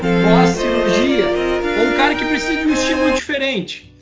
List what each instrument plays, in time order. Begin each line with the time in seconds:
0.00 cello F3, viola C4, violin A4 F5
0.54 cello A3, viola F4, violin C5 D#5
1.06 cello A#3, violin A#4 D5
1.35 cello C4, violin D#5
1.62 cello D4, violin F5
2.13 cello D#4, viola D#4, violin G5
2.68 cello C4, violin C5 G#5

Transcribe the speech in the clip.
pós-cirurgia, ou um cara que precisa de um estímulo diferente.